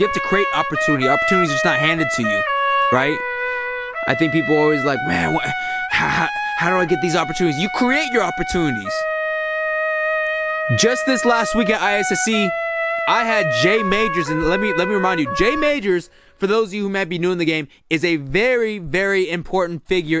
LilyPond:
\new Staff \with { instrumentName = "trumpet" } { \time 4/4 \tempo 4 = 122 cis''4. dis''8 e''4 dis''4 | e''8 dis''8 cis''4 b'2 | e''2 fis''2 | gis''2 fis''2~ |
fis''2 dis''2~ | dis''1 | fis''4 e''2 dis''4 | cis''4 b'2 cis''4 | }